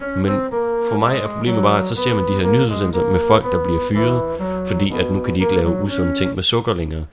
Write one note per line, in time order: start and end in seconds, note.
0.00 0.24 C#4
0.26 0.50 C4
0.51 0.99 A#3
1.01 1.45 G#3
1.45 1.94 F#3
1.94 2.42 B3
2.42 2.67 A#3
2.69 2.92 G#3
2.92 3.41 A#3
3.41 3.90 B3
3.94 4.38 E3
4.38 4.87 F#3
4.88 5.37 B2
5.39 5.63 A#3
5.63 5.86 F#3
5.86 6.35 C#4